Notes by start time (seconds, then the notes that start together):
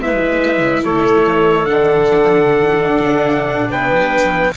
0.00 G#3 E4 B4 E5
0.83 A3 A4 C#5
1.65 D3 D4 F#5
2.87 D4
3.69 B3 B4 G5